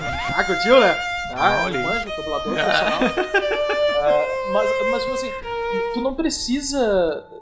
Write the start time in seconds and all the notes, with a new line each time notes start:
0.00 F5
1.37 G5
1.72 F5
2.06 D#5
3.41 D5
4.07 C5
5.42 A#4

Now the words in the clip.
Ah, curtiu, né? Ah, Olha eu manjo, dublador profissional. É, mas, mas, tipo assim, tu não precisa